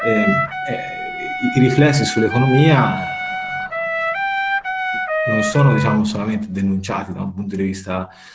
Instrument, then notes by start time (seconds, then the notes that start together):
trumpet
0.00 E5
0.50 F#5
2.30 G5
2.76 F#5
3.70 E5
4.14 G5
4.64 F#5
5.07 D#5
5.54 B4